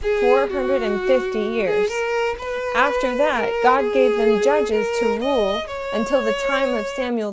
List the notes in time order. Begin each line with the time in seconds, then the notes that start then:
0.02 G#4
0.49 F#4
1.66 G#4
1.88 A#4
2.38 B4
3.33 A#4
3.78 G#4
4.71 A#4
5.21 D#5
5.67 C#5